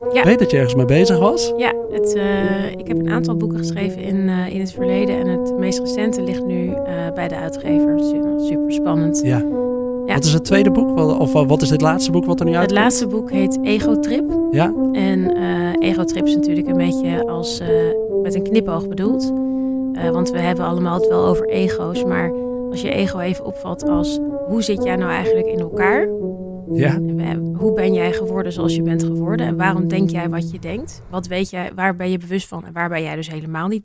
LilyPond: \new Staff \with { instrumentName = "tuba" } { \time 4/4 \tempo 4 = 63 b4 ais4 gis8 fis8 e4 | fis4 b2 cis'4 | d'2 b4 c'4~ | c'4 b4 c'8 d'8 e'8 c'8 |
f'8 e'8 d'8 c'8 ais8 a8 g4 | c'4 b4 a4 b4 | cis'4 d'8 cis'8 b8 a8 gis8 fis8 | e4 a4 e2 | }